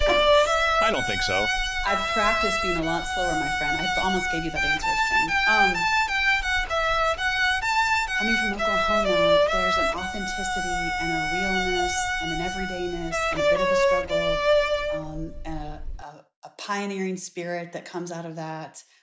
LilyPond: \new Staff \with { instrumentName = "violin" } { \time 4/4 \tempo 4 = 128 d''4 e''4 fis''2 | e''2 fis''2~ | fis''4.~ fis''16 g''8 a''4 g''8.~ | g''16 a''8. g''8. fis''8 e''4 fis''8.~ |
fis''16 a''4 fis''4 e''4 d''8.~ | d''16 e''4 fis''2~ fis''8.~ | fis''1 | e''8 d''8 cis''4 d''2 | }